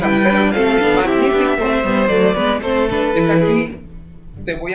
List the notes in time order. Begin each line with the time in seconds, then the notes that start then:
0.00 G3 E4 B4 G5
0.30 D4
0.51 A3 C4 A4 F5
0.79 B3 D4
1.03 C4 E4 G4 E5
1.32 B3 D4
1.58 A3 C4 C5
1.83 G3 B3
2.08 F#3 A3 D5
2.34 G#3 B3 B4
2.60 A3 C4 A4 C5
2.90 D4 B4
3.14 E3 E4
3.39 G#4